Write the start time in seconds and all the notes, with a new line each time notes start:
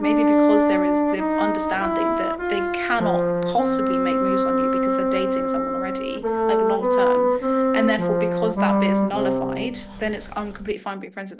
0.00 D4
1.17 D#4
1.79 E4
2.38 F4
2.98 F3
3.55 C4
6.22 A3
6.79 B3
7.41 C4
7.98 F3
8.55 G3
9.11 C3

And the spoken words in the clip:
Maybe because there is the understanding that they cannot possibly make moves on you because they're dating someone already, like long term. And therefore, because that bit is nullified, then it's I'm completely fine being friends with